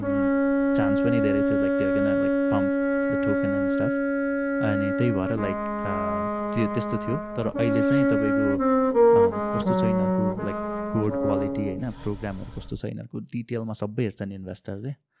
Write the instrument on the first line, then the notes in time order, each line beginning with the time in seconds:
bassoon
0.00 C#4
5.36 G#3
7.53 C#4
8.57 C4
8.93 A#3
9.30 G#3
9.64 F#3
10.36 G#3
11.06 C#3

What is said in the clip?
चान्स पनि धेरै थियो like they're gonna like pump the token and stuff अनि त्यही भएर लाइक त्यो त्यस्तो थियो। तर अहिले चाहिँ तपाईँको कस्तो छ यिनीहरूको लाइक कोड क्वालिटी होइन प्रोग्रामहरू कस्तो छ यिनीहरूको डिटेलमा सबै हेर्छन् इन्भेस्टरले